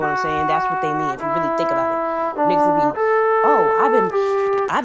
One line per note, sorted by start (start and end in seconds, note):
0.01 1.18 F#4
1.19 2.35 E4
2.35 2.94 D4
2.95 4.10 A4
4.10 4.68 G4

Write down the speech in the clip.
what I'm saying? That's what they mean if you really think about it. Niggas would be, oh, I've been, I've